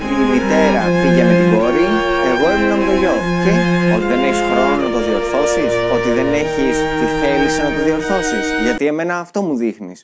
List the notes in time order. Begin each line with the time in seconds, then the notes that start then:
0.00 G#3 C4 G#4 G#5
0.38 G3 A#4
0.79 F3 F4 C5
1.59 A#3 C#5 G5
2.40 C4 E4 C5
2.79 G#5
3.20 F3 F4
4.00 G#3 F5
4.77 A#3 A#4 D5
5.60 A#2
6.41 D#3 D#4 G5
7.99 D#4 F#5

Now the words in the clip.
Η μητέρα πήγε με την κόρη, εγώ ήμουνα με το γιο. Και ότι δεν έχεις χρόνο να το διορθώσεις, ότι δεν έχεις τη θέληση να το διορθώσεις; Γιατί εμένα αυτό μου δείχνεις.